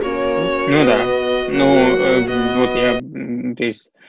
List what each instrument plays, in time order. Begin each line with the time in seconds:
0.00 double bass A#3, horn C#4, viola F#4, violin C#5
0.72 horn B3, double bass B3, violin D#5
1.52 horn F#3, double bass A#3, violin F#5
2.27 horn B3, double bass B3, violin D#5